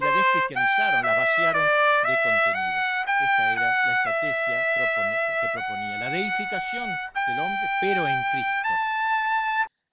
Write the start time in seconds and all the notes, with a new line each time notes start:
0.00 C5
0.55 G5
1.03 E5
1.53 D5
2.04 E5
2.54 F#5
3.06 G5
3.56 F#5
4.06 E5
5.57 F#5
7.14 G5
8.64 A5